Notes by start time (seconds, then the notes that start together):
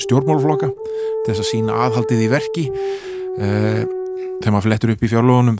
0.00 G4
0.77 A4
2.62 G4
3.01 F#4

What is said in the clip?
stjórnmálfloka til þess að sína aðhaldið í verki. Þegar maður flettur upp í fjárlóðunum